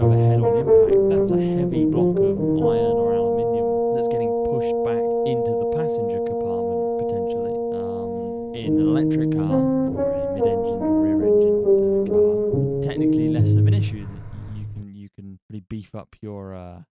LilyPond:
\new Staff \with { instrumentName = "tuba" } { \time 4/4 \tempo 4 = 139 ais,4 ais8 a8 g4 f4 | dis8 f8 g8 dis8 ais2~ | ais1~ | ais1~ |
ais1 | dis2 c'4 cis'4 | ais4 dis'4 gis4 g4 | gis4 cis4 dis4 gis,4 | }